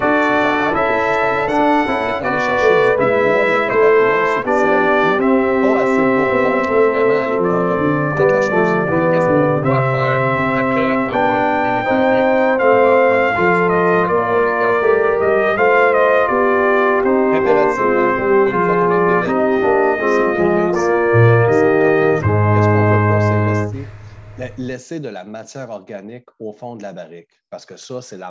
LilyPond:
<<
  \new Staff \with { instrumentName = "trumpet" } { \time 4/4 \tempo 4 = 81 d''4 e''4 fis''4 d''4 | e''4 c''4 d''4 e''4~ | e''2 d''2~ | d''4 e''2 g''4~ |
g''4 f''4. dis''8 d''4~ | d''8 dis''8 f''8 dis''8 d''4 c''4~ | c''4. d''8 dis''2 | d''4 dis''4 c''2 | }
  \new Staff \with { instrumentName = "horn" } { \time 4/4 a'2. b'4~ | b'4 a'4 g'2~ | g'4 a'2 g'4~ | g'1 |
c''2 a'4 ais'4~ | ais'4 c''4 g'2 | f'8 g'8 gis'4 g'4 f'4~ | f'4 g'4 dis'2 | }
  \new Staff \with { instrumentName = "trombone" } { \time 4/4 fis'4 e'4 d'8 e'8 fis'4 | e'2 d'4 c'4~ | c'2. b8 a8 | b4 c'2 d'4 |
dis'4 c'4 f'2 | g'4 f'2 dis'8 d'8 | c'4 f'4 dis'8 d'8 c'8 gis8 | ais2 gis2 | }
  \new Staff \with { instrumentName = "tuba" } { \time 4/4 d'4 cis'4 d'8 cis'8 b8 a8 | gis4 a4 b4 c'4~ | c'8 b8 a4 f8 d8 g8 f8 | e8 d8 c4 c'4 b4 |
c'4 a4 f4 ais4 | a8 g8 a4 b4 c'8 ais8 | gis8 g8 f4 c'8 ais8 gis8 f8 | ais8 ais,8 dis4 gis,2 | }
>>